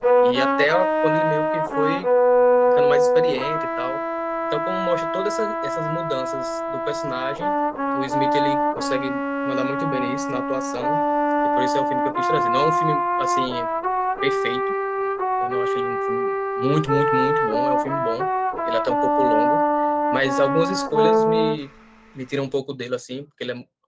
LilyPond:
\new Staff \with { instrumentName = "trombone" } { \time 4/4 \tempo 4 = 89 b8 cis'8 dis'4. cis'8 b4~ | b4 e'2.~ | e'2. d'8 cis'8 | d'4 cis'2. |
d'2 f'2 | e'8 fis'8 g'4. fis'8 g'4~ | g'4 a'4 d'8 e'8 fis'8 e'8 | d'2 cis'4 a4 | }